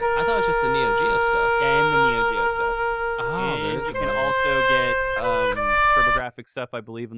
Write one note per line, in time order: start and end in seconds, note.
0.00 3.91 A#4
3.93 5.22 C5
5.22 5.55 B4
5.55 6.20 D5